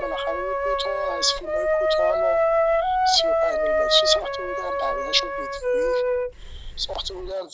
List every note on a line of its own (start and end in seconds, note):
0.00 1.40 C#5
1.43 2.12 D#5
2.12 2.81 E5
2.81 3.16 F#5
3.16 3.51 E5
3.51 4.21 D#5
4.23 5.61 C#5
5.61 6.31 B4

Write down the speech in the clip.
بالاخره دو تا از فیلم های کوتاه و سی و پنج میلیمتری ساخته بودم. بقیهش رو ویدیویی ساخته بودم.